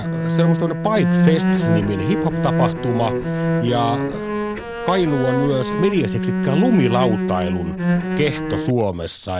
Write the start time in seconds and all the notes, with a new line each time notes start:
0.02 E3
0.94 F3
1.37 F#3
1.59 E3
1.84 D#3
2.30 E3
2.76 B2
3.22 E3
3.67 C#3
4.11 G#3
4.58 A#3
5.04 B3
5.49 G#3
5.95 F#3
7.78 F3
8.01 F#3
8.23 D#3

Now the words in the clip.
se on musta Pipe Fest-niminen hip-hop-tapahtuma ja Kainu on myös mediaseksikkään lumilautailun kehto Suomessa.